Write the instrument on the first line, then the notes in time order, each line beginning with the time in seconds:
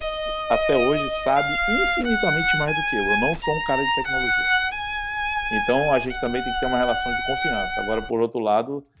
violin
0.00 D#5
1.35 F5
2.04 F#5
2.67 G#5
3.41 A#5
4.04 F#5
4.71 G#5
6.09 F#5